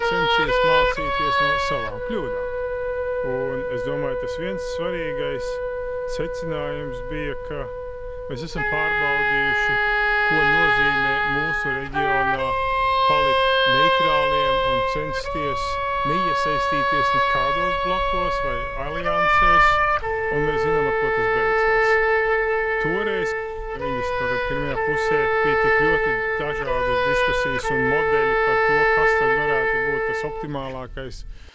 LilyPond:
\new Staff \with { instrumentName = "oboe" } { \time 4/4 \tempo 4 = 63 ais'8 b'8 cis''4 b'2~ | b'1~ | b'4 gis'2.~ | gis'8 g'8 c''2. |
cis''1 | d''4 a'2.~ | a'4 b'4 a'2 | b'4 a'2. | }